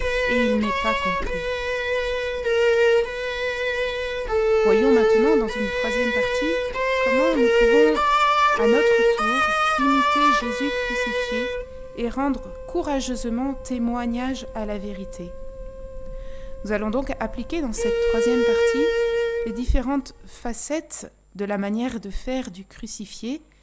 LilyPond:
\new Staff \with { instrumentName = "viola" } { \time 4/4 \tempo 4 = 98 b'4 cis''4 b'2 | ais'4 b'2 a'4~ | a'4 b'2 c''4 | ais'4 d''4 ais'4 dis''4 |
d''4 b'2 c''4~ | c''1~ | c''1~ | c''4 ais'2. | }